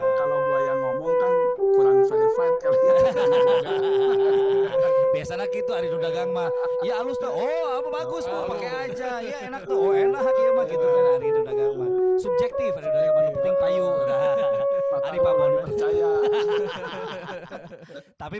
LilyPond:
\new Staff \with { instrumentName = "horn" } { \time 4/4 \tempo 4 = 115 c''2 b'4 g'4 | a'8 b'8 c''4 b'4 g'4~ | g'4 c''4 b'2~ | b'1~ |
b'2~ b'8 g'4 c''8~ | c''8 b'4 a'8 gis'8 fis'4 b'8 | cis''8 dis''4 cis''2~ cis''8~ | cis''4 c''4 gis'2 | }